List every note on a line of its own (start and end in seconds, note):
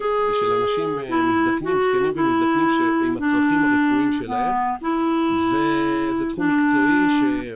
0.00 1.05 G#4
1.08 1.61 E4
1.61 2.13 F#4
2.13 3.17 E4
3.17 4.23 D4
4.25 4.78 B3
4.81 6.36 E4
6.36 7.42 D4